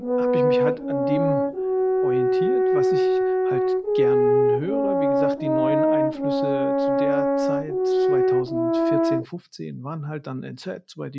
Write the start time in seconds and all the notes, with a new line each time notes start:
0.00 B3
0.78 C#4
1.53 F#4
3.83 G#4
4.60 C#4
5.37 D#4
6.12 C#4
7.68 F#4
8.45 E4